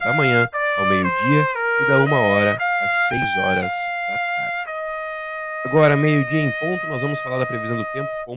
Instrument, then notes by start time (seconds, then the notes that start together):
trumpet
0.00 F5
0.52 D5
1.03 C5
1.55 A#4
2.05 D#5
2.59 F5
3.11 G5
3.62 F5
4.66 D#5